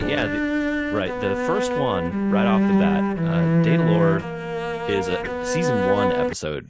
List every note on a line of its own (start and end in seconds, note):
0.00 1.05 D4
1.06 2.11 B3
2.11 3.16 G3
3.16 4.20 E3
4.20 5.25 A#3
5.26 6.32 B3